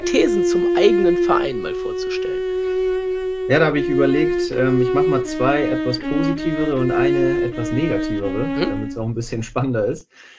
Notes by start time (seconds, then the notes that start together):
0.00 F4
1.49 F#4
3.74 F4
4.53 F#4
5.24 D#4
6.02 C#4
6.36 D#4
6.77 F4
7.52 D#4
8.22 C#4